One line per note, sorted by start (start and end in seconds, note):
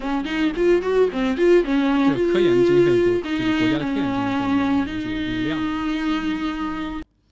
0.00 0.24 C#4
0.24 0.51 D#4
0.56 0.82 F4
0.82 1.09 F#4
1.12 1.37 C4
1.37 1.64 F4
1.64 2.14 C#4
2.14 3.22 F4
3.24 3.78 D#4
3.80 4.86 C#4
4.86 7.02 D#4